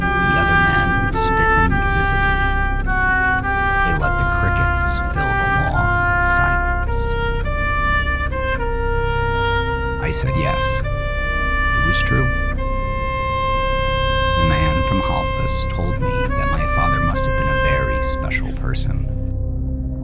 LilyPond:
\new Staff \with { instrumentName = "oboe" } { \time 4/4 \tempo 4 = 105 g'2 a'4 g'4~ | g'4 fis'4 g'4 f'4~ | f'4 g'4 f'2 | ais'4 d''4. c''8 ais'4~ |
ais'2 c''4 d''4~ | d''2 c''2~ | c''1 | b'8 cis''8 d''4 c''2 | }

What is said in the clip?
the other men stiffened visibly. They let the crickets fill the long silence. I said yes. It was true. The man from Halfas told me that my father must have been a very special person.